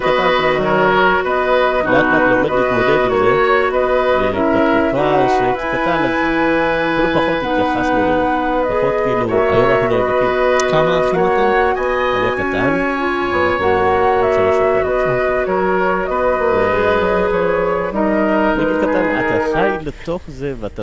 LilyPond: <<
  \new Staff \with { instrumentName = "flute" } { \time 4/4 \tempo 4 = 97 dis''4 cis''4 dis''4 b'4 | dis''4 cis''4 dis''4 e''4 | fis''4 gis''2. | fis''2 dis''4 e''4 |
dis''2 fis''4 gis''4~ | gis''2 fis''4 e''4 | dis''4 cis''4 dis''2 | cis''4 dis''4 b'4 ais'4 | }
  \new Staff \with { instrumentName = "oboe" } { \time 4/4 b'4 ais'4 b'4 fis'4 | b'4 cis''4 b'4 ais'4 | b'1~ | b'2. cis''4 |
b'2 cis''4 dis''4 | cis''1 | b'4 ais'4 b'2~ | b'4 ais'4. gis'4 g'8 | }
  \new Staff \with { instrumentName = "clarinet" } { \time 4/4 fis'2. dis'4 | fis'2. e'4 | fis'4 e'2. | dis'2 gis'4 fis'4~ |
fis'1~ | fis'4 f'4 fis'2~ | fis'2. gis'4~ | gis'4 dis'2. | }
  \new Staff \with { instrumentName = "bassoon" } { \time 4/4 b4 fis4 b4 b,4 | b4 ais4 b4 cis'4 | dis'4 e'4 e2 | b2. ais4 |
b2 ais4 b4 | cis'4. b8 ais2 | b4 fis4 b8 ais8 gis8 fis8 | f4 g4 gis4 dis4 | }
>>